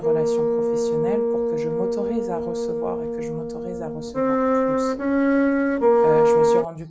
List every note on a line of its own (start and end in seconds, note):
0.00 4.13 A#3
4.13 4.97 C4
4.97 5.80 C#4
5.80 6.63 A#3